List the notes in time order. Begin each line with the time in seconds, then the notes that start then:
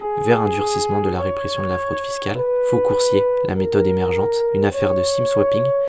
0.00 G#4
1.17 C#5
2.35 B4
3.56 A#4
4.71 C#5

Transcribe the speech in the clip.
vers un durcissement de la répression de la fraude fiscale, faux coursier, la méthode émergente, une affaire de sim swapping